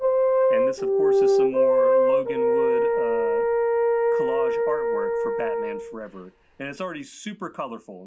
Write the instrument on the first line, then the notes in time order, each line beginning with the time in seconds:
horn
0.00 C5
0.78 G4
1.52 C5
2.25 A#4